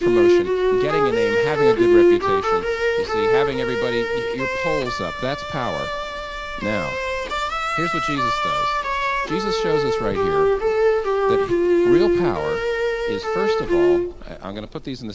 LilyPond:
\new Staff \with { instrumentName = "viola" } { \time 4/4 \tempo 4 = 136 f'4 fis'4 gis'8 ais'4 a'8 | f'4 g'8 a'8 ais'4 a'4 | ais'2 c''4 d''4~ | d''2. c''4~ |
c''8 d''8 e''4. d''4. | cis''4 a'2 g'4 | a'4 g'4 f'2 | ais'2 a'4 f'4 | }